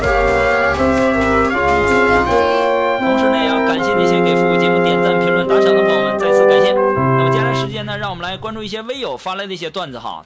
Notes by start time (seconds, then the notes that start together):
0.00 A#3 G4 C#5 F5
0.77 C4 C5 E5
1.14 A#4
1.50 C#4 F4 G#4 F5
1.88 C4
2.25 A#3 C#5 G5
2.98 C4 E4 C5
3.40 A#4
3.77 C4 G#4 F5
3.94 F3
5.44 G3 G4 D#5
6.19 B3 D5
6.76 C5
6.94 C3 E4